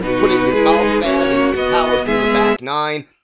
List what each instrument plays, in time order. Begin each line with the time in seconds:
0.00 cello B2, viola D#4, violin F#4 B4
0.51 cello G#3, viola E4, violin G#4
0.79 viola D#4
1.02 cello A#3, viola C#4, violin F#4 C#5
1.54 cello B3, viola B3, violin D#5
2.05 cello G#3, violin G#4 E5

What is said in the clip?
Put it in your golf bag and you can power through the back nine,